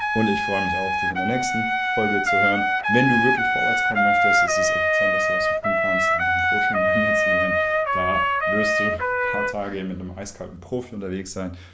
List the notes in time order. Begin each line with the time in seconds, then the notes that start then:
0.00 G#5
1.15 F#5
2.26 F5
2.53 F#5
2.83 G#5
3.37 F#5
3.95 F5
4.47 D#5
5.63 E5
6.19 F#5
6.73 D#5
7.85 C#5
8.40 D#5
8.99 B4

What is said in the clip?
Und ich freue mich auch, dich in der nächsten Folge zu hören. Wenn du wirklich vorwärts kommen möchtest, ist das Effizienteste, was du tun kannst, einfach ein Coaching bei mir zu nehmen. Da wirst du ein paar Tage mit einem eiskalten Profi unterwegs sein,